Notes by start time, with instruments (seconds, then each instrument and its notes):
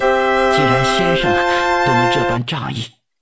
0.00 bassoon C4, saxophone G4, clarinet C5, violin E5
1.19 bassoon F4, saxophone F4, violin A5